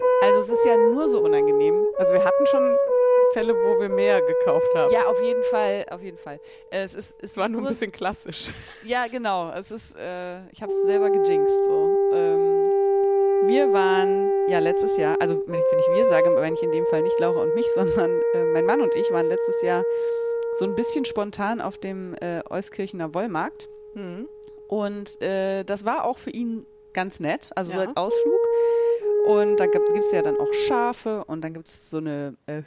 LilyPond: \new Staff \with { instrumentName = "horn" } { \time 4/4 \tempo 4 = 62 b'8 ais'8 gis'4 cis''4 b'8 ais'8 | b'2 a'2~ | a'2. g'4~ | g'1 |
c''4 ais'2.~ | ais'2 gis'2~ | gis'1~ | gis'4 ais'4 gis'2 | }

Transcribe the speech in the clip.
Also es ist ja nur so unangenehm. Also wir hatten schon Fälle, wo wir mehr gekauft haben. Ja, auf jeden Fall, auf jeden Fall. Es ist, es war nur ein bisschen klassisch. Ja, genau. Es ist, äh, ich habe es selber gejinxt. So. Ähm, wir waren ja letztes Jahr, also wenn ich, wenn ich wir sage, meine ich in dem Fall nicht Laura und mich, sondern äh, mein Mann und ich waren letztes Jahr so ein bisschen spontan auf dem äh, Euskirchener Wollmarkt. Mhm. Und äh, das war auch für ihn ganz nett, also so Ja. als Ausflug. Und da gibt es ja dann auch Schafe und dann gibt es so eine äh,